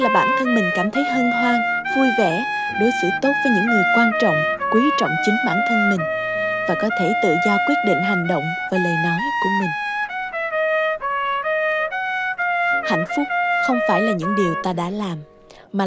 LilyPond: \new Staff \with { instrumentName = "trumpet" } { \time 4/4 \tempo 4 = 131 c''4 dis''4 f''2 | g''4 gis''4 g''4 gis''4 | f''4 dis''4 cis''4 fis''4 | f''4 dis''2 f''4~ |
f''2 fis''4 gis''4 | ais''4 gis''4 fis''8 e''8 dis''4 | cis''4 dis''4 fis''4 f''4 | dis''8 f''16 fis''16 f''4 dis''4 cis''4 | }